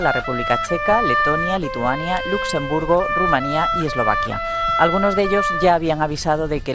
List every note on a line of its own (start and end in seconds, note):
0.00 0.23 F5
0.23 0.67 E5
0.67 1.58 D5
1.62 2.97 C5
2.98 3.38 D5
3.38 3.83 E5
3.86 4.29 D5
4.29 5.19 E5
5.23 5.68 D5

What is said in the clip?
la República Checa, Letonia, Lituania, Luxemburgo, Rumanía y Eslovaquia. Algunos de ellos ya habían avisado de que